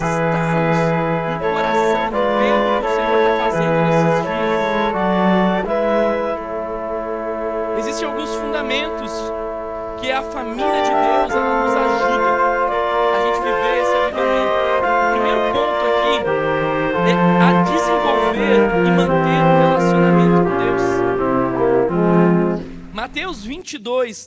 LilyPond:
<<
  \new Staff \with { instrumentName = "clarinet" } { \time 4/4 \tempo 4 = 85 b'2 cis''4 d''4 | cis''4 b'4 cis''4 d''4 | e''4 cis''2.~ | cis''2. d''8 e''8 |
f''2 d''4 c''8 d''8 | dis''4 f''8 dis''8 d''4 c''4~ | c''4 d''4 ais'4 c''4 | ais'8 gis'8 g'2 f'4 | }
  \new Staff \with { instrumentName = "flute" } { \time 4/4 gis'2 a'4 b'4 | a'4 gis'4 a'2 | b'4 a'2.~ | a'2. g'4 |
a'8 ais'8 c''4 ais'4 a'8 b'8 | c''2 ais'2 | a'4 ais'4 dis'8 f'8 g'4 | f'2 e'4 c'4 | }
  \new Staff \with { instrumentName = "trombone" } { \time 4/4 e'2. f'4 | e'2. fis'4 | e'1~ | e'2. d'4 |
c'4 f'2. | g'4 f'2 g'4 | f'2 ais4 c'4~ | c'4 cis'4 c'8 ais8 gis4 | }
  \new Staff \with { instrumentName = "cello" } { \time 4/4 e2 a4 gis4 | a4 e4 a8 gis8 fis4 | gis4 a2.~ | a2. ais4 |
a2 ais4 f'4 | c'8 ais8 a4 ais4 dis4 | f4 ais8 a8 g8 f8 e4 | f4 ais,4 c4 f4 | }
>>